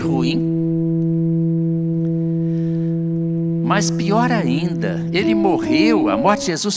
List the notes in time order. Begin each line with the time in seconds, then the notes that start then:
0.00 E3
5.21 E4
5.65 D#4
6.08 C#4